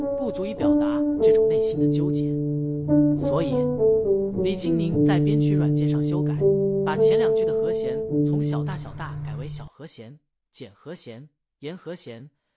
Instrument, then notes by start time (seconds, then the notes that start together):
tuba
0.00 C#4
0.60 D4
1.19 A3
1.74 D3
2.88 D4
3.21 C#4
3.50 B3
3.78 A3
4.04 G3
4.36 F#3
4.63 E3
4.92 D3
6.39 G3
6.95 A3
8.09 D3